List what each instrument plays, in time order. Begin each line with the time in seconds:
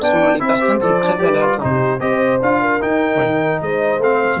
0.00 tuba B3, trombone D4, horn D5, trumpet G5
0.39 tuba C4, trombone E4, horn C5, trumpet E5
0.60 trombone G4
0.80 tuba F3, trombone A4, trumpet D5
1.02 trombone D4
1.18 tuba G3, trombone G4, horn B4
1.41 trombone F4
1.59 tuba C3, trombone D#4, horn G4, trumpet C5
2.00 tuba C4, trombone G4, horn C5, trumpet D#5
2.41 tuba D4, trombone F4, trumpet F5
2.60 horn A#4
2.80 trombone D#4, tuba D#4, trumpet G5
3.21 tuba D#3
3.61 tuba G#3, horn C5, trumpet D#5
3.98 tuba A3, trombone C4, trumpet F5